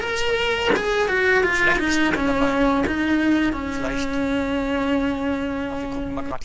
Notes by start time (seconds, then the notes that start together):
0.00 A#4
0.75 G#4
1.08 F#4
1.43 F4
1.79 D#4
2.14 C#4
2.86 D#4
3.52 C#4